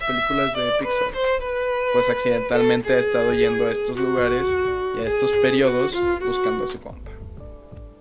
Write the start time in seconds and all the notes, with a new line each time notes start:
0.00 E5
0.54 D5
0.83 B4
1.13 C5
1.39 B4
2.52 A4
2.84 G#4
3.94 F#4
5.05 G#4
5.64 F#4
5.93 F4
6.20 F#4